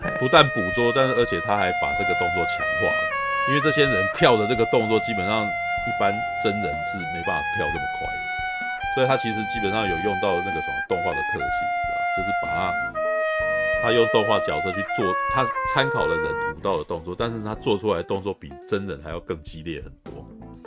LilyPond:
\new Staff \with { instrumentName = "trumpet" } { \time 4/4 \tempo 4 = 116 dis''2. f''4~ | f''4 dis''4 cis''4 dis''4 | f''1~ | f''4. fis''8 gis''4 fis''4~ |
fis''4 g''2.~ | g''4 f''8 gis''8 f''2~ | f''4 dis''2. | f''8 dis''16 f''16 cis''4 c''8 ais'4. | }